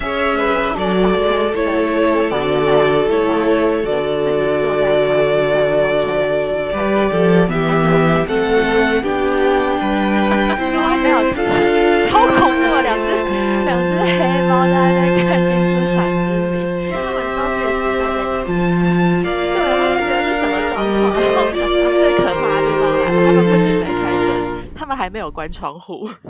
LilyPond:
<<
  \new Staff \with { instrumentName = "violin" } { \time 4/4 \tempo 4 = 78 e''4 d''4 cis''4 d''4 | cis''4 d''2.~ | d''4.~ d''16 e''4 fis''4 g''16~ | g''2~ g''8. f''4 g''16~ |
g''8. a''2.~ a''16~ | a''2 e''2 | a''4 f''2 dis''4 | d''4 c''2 ais'4 | }
  \new Staff \with { instrumentName = "violin" } { \time 4/4 cis''8 b'8 a'2.~ | a'1~ | a'8. b'8 a'8 g'4 a'4 g'16~ | g'8. b'4 c''4 a'4 c''16~ |
c''1~ | c''1~ | c''4 d''4 ais'4. c''8 | d''8 ais'4. a'4 f'4 | }
  \new Staff \with { instrumentName = "viola" } { \time 4/4 gis'4 fis'4 e'4 fis'4 | e'4 fis'2.~ | fis'8. g'4 b4 c'4 d'16~ | d'4.~ d'16 e'4 f'4 e'16~ |
e'8. f'2.~ f'16~ | f'2 g'2 | f'2~ f'8 g'16 gis'16 g'4 | f'4 g'4 f'8 dis'8 d'4 | }
  \new Staff \with { instrumentName = "cello" } { \time 4/4 cis'4 fis8 gis8 a4 d4 | a4 d2.~ | d8. g8 f8 e4 a4 b16~ | b8. g4 c'4 d'4 c'16~ |
c'16 ais8 a8 g8 f2~ f16~ | f2 c'2 | f4 ais8 c'8 d'4 g8 a8 | ais4 dis4 f4 ais,4 | }
>>